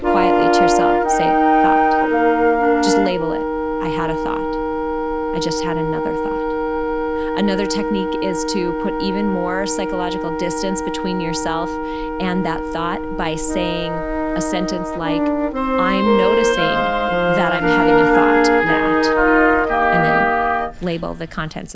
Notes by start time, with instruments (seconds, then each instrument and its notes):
0.00 bassoon D4, clarinet F4, oboe A#4, flute F5
1.01 bassoon D#4, clarinet D#4, flute G5
2.09 bassoon A#3, flute F5
2.58 clarinet D4
3.11 bassoon D#3, clarinet D#4, flute G5
13.46 bassoon D#4
15.02 bassoon D4
15.52 bassoon C4, oboe C5
16.03 bassoon A#3
16.55 bassoon G#3, flute F5
17.09 bassoon F3
17.59 bassoon A#3, clarinet D4, oboe A#4
18.12 oboe G#4
18.63 bassoon D#3, clarinet D#4, flute D#5
19.15 oboe F4
19.68 clarinet A#3, oboe G4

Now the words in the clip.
quietly to yourself. Say thought. Just label it. I had a thought. I just had another thought. Another technique is to put even more psychological distance between yourself and that thought by saying a sentence like, I'm noticing that I'm having a thought that, and then label the contents